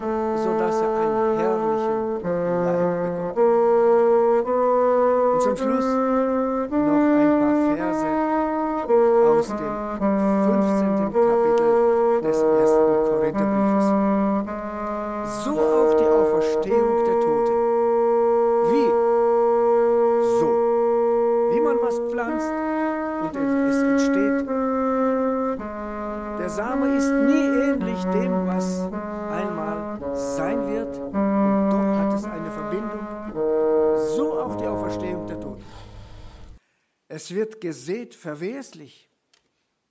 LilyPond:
\new Staff \with { instrumentName = "bassoon" } { \time 4/4 \tempo 4 = 54 a2 f4 ais4 | b4 c'4 d'4 dis'4 | ais8 gis8 g4 ais4 dis4 | g4 gis4 dis4 ais4~ |
ais1 | dis'4 cis'4 c'4 gis4 | cis'4 fis4 gis4 cis4 | g4 gis4 dis4 gis,4 | }